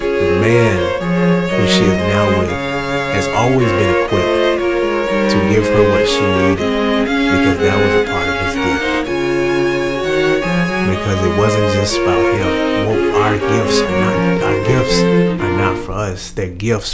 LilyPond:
<<
  \new Staff \with { instrumentName = "violin" } { \time 4/4 \tempo 4 = 121 cis''2. dis''4~ | dis''4 f''2~ f''16 cis''8.~ | cis''16 dis''4 cis''2 c''8.~ | c''16 cis''4 dis''4 f''4 fis''8.~ |
fis''16 f''4 fis''4 gis''4.~ gis''16~ | gis''16 fis''8. gis''4 dis''2 | cis''4 dis''4 gis'4 cis''4~ | cis''4 c''2 ais'4 | }
  \new Staff \with { instrumentName = "violin" } { \time 4/4 gis'4 ais'8 c''8 cis''2 | c''4 cis''2~ cis''16 f'8.~ | f'16 c''4 ais'2 gis'8.~ | gis'8. g'8 gis'2~ gis'8.~ |
gis'4~ gis'16 ais'8 c''8 cis''4.~ cis''16~ | cis''2. c''4 | ais'2 gis'4 g'8 gis'8 | ais'4. a'16 g'16 a'4 f'4 | }
  \new Staff \with { instrumentName = "viola" } { \time 4/4 f'2 gis'4 ais'4 | gis'2.~ gis'16 ais'8.~ | ais'16 f'2 dis'4.~ dis'16~ | dis'16 cis'4 c'4 cis'4 gis8.~ |
gis16 cis'4. dis'8 f'4.~ f'16 | fis'4 gis'2. | f'4 dis'4 f'8 dis'8 cis'8 c'8 | ais8 cis'8 fis'8 dis'8 c'8 f'16 dis'16 d'4 | }
  \new Staff \with { instrumentName = "cello" } { \time 4/4 cis'8 c'8 ais4 f4 fis4 | gis4 cis4.~ cis16 cis'8 c'8 ais16~ | ais16 a4 ais8 gis8 g4 gis8.~ | gis16 ais4 gis4 cis'4 c'8.~ |
c'16 cis'4 ais4 cis4.~ cis16~ | cis16 dis8. f8 fis8 gis2 | ais4 c'4 cis'8 c'8 ais8 gis8 | fis8 f8 dis8 c8 f4 ais,4 | }
>>